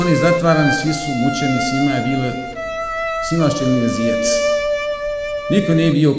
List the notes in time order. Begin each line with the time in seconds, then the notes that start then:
0.00 C5
0.45 G5
0.86 F5
2.55 E5
3.39 D5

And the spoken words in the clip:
oni zatvarani, svi su mučeni, svima je bilo, svima će li zijec. Niko nije bio